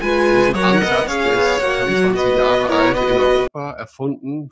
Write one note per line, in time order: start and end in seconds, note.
0.00 0.54 G#3
0.00 0.55 F4
0.00 0.53 B4
0.00 0.54 G#5
0.53 0.81 F#3
0.53 1.07 A#4
0.53 0.80 C#5
0.53 1.07 F#5
0.80 1.07 B3
0.80 1.06 D#5
1.06 1.33 C#4
1.06 1.61 G#4
1.06 2.13 C#5
1.06 1.59 F5
1.34 1.60 B3
1.59 1.87 A#3
1.59 2.68 F#4
1.59 2.12 F#5
1.88 2.13 F#3
2.13 3.47 B3
2.13 2.67 B4
2.13 2.68 D#5
2.67 2.95 E4
2.67 2.94 A#4
2.67 2.94 C#5
2.94 3.48 F#4
2.94 3.48 B4
2.94 3.47 D#5